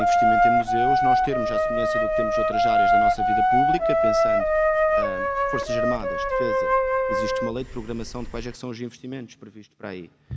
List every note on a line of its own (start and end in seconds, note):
0.00 0.62 F5
0.65 1.27 F#5
1.29 2.51 D#5
2.51 3.14 F5
3.15 3.78 F#5
3.79 4.39 E5
4.39 5.02 D#5
5.02 5.64 C#5
5.65 5.97 D#5
6.01 6.30 C#5
6.30 7.55 C5